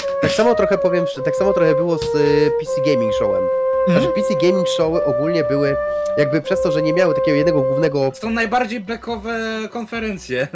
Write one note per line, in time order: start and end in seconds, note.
0.00 0.37 C#5
0.37 0.75 D#5
0.75 1.13 C#5
1.15 1.89 C5
1.89 2.65 A#4
2.65 4.91 C5
4.91 6.43 D5
6.44 7.96 C5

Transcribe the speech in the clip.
tak samo trochę powiem, że- tak samo trochę było z y, PC Gaming Showem. Znaczy PC Gaming Showy ogólnie były jakby przez to, że nie miały takiego jednego głównego... Są najbardziej bekowe konferencje.